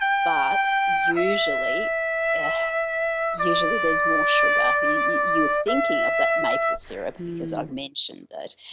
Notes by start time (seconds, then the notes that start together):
0.00 G5
1.16 E5
3.38 D5
5.67 E5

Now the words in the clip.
but usually, uh, usually there's more sugar. You, you're thinking of that maple syrup because Mm. I've mentioned it,